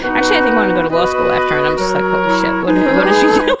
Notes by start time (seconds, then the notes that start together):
0.00 B2 D#4 F#4 B4
0.89 B3 F#4 B4 D#5
1.76 F#3 A#4 C#5
2.23 E4
2.65 G#3 D#4 G#4 B4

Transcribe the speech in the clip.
"Actually, I think I want to go to law school after." And I'm just like, "Holy shit, what, what is she